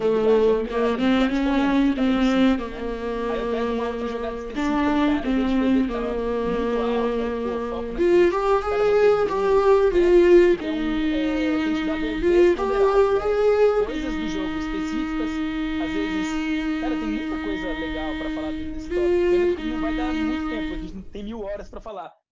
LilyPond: \new Staff \with { instrumentName = "viola" } { \time 4/4 \tempo 4 = 92 a4 ais8 c'8 cis'4 c'4 | ais2. d'4 | c'4 ais2.~ | ais16 f'8 g'8 gis'4 g'4 f'8.~ |
f'16 dis'2~ dis'8 f'8 g'8.~ | g'16 gis'4 dis'2~ dis'8.~ | dis'1~ | dis'4 f'4 dis'2 | }